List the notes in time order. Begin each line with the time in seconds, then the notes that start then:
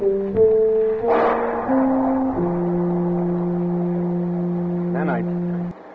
0.00 G3
0.34 A3
1.01 A#3
1.67 C4
2.36 F3